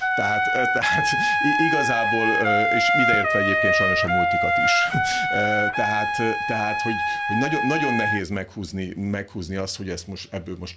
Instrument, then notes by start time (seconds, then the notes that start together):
trumpet
0.00 F#5
0.81 G#5
2.44 F5
3.24 D#5
4.07 F5
4.90 F#5
5.73 G#5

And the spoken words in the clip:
Tehát, tehát igazából, és ideértve egyébként sajnos a multikat is. Tehát, tehát hogy, hogy nagyon, nagyon nehéz meghúzni, meghúzni azt, hogy ezt most ebből most